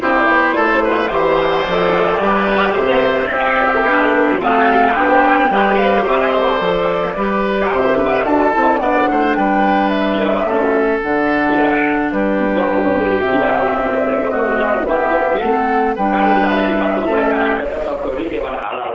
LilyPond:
<<
  \new Staff \with { instrumentName = "flute" } { \time 4/4 \tempo 4 = 109 c''2. d''4~ | d''4 e''2. | f''4 g''4. f''8 e''8 d''8~ | d''2 e''4 a''4 |
fis''4 g''4 e''2 | fis''2 b'2 | e''2 dis''4 e''4 | fis''4 g''4 e''2 | }
  \new Staff \with { instrumentName = "oboe" } { \time 4/4 g'4 a'8 b'8 c''2 | b'4 c''4 g'2 | a'4 g'4 b'4 c''4~ | c''4 b'4 c''8 b'8 a'4 |
d''8 c''8 b'2 a'4~ | a'2 g'2~ | g'2 fis'4 g'4 | a'4 b'2 a'8 g'8 | }
  \new Staff \with { instrumentName = "clarinet" } { \time 4/4 e'2 g'4 a'4 | g'2 c'4 d'4 | c'4 d'4 g'2 | a'4 g'2 fis'8 e'8 |
d'2. cis'4 | d'1 | c'2 a4 b4 | c'4 d'2 cis'4 | }
  \new Staff \with { instrumentName = "bassoon" } { \time 4/4 c'8 b8 a4 e4 f4 | g4 c4 c'4 b4 | a4 b4 g4 c'4 | f4 g4 c4 d'8 c'8 |
b8 a8 g2 a4 | d2 g4 g,4 | c4 c'2 b4 | a4 g2 a4 | }
>>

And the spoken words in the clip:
Arab, bentuk dan kawo Arab. Maksudnya sekali itu di mana nih kawo kan santrinya cuma kan apa? Kawo cuma kan apa? Apa nak bisa itu? Biawak no? Ya. Itu milik biawak berarti. Enggak tuh misalnya buat dobi kan misalnya di patung kan ada kategori hewan halal